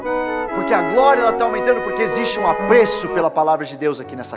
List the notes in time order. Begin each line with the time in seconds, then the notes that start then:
0.00 B3 D#4 B4 F#5
0.26 A4
0.47 C#4 E4 G#4 E5
0.93 A#3 C#4 F#4
1.39 B3 D#5
1.85 F#4 B4
2.09 A#3
2.32 G#3 G#4
2.58 G3
2.81 G#3
3.03 F#4 A#4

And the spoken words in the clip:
porque a glória está aumentando, porque existe um apreço pela palavra de Deus aqui nessa